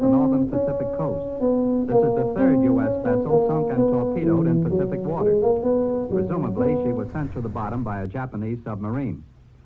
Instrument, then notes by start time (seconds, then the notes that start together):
tuba
0.00 C4
0.52 C#4
1.40 B3
1.91 A#3
2.37 C4
2.80 C#4
3.04 B3
3.29 A#3
3.76 B3
4.21 E3
4.70 F#3
5.19 G#3
5.41 A#3
5.62 B3
6.10 F#3
6.57 B3